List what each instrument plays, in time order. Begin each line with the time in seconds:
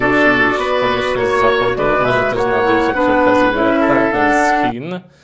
0.00 bassoon D4, clarinet F#4, oboe A4, flute D5
0.57 bassoon B3, oboe B4
1.15 bassoon A#3, flute C#5, oboe C#5
1.76 bassoon G#3, oboe B4, flute D5
2.05 flute E5
2.34 bassoon A#3, oboe C#5, flute F#5
2.63 clarinet E4
2.94 bassoon B3, clarinet D4, oboe B4
3.51 bassoon C#4, clarinet E4, flute E5
3.80 oboe A4
4.11 bassoon D4, clarinet D4, flute F#5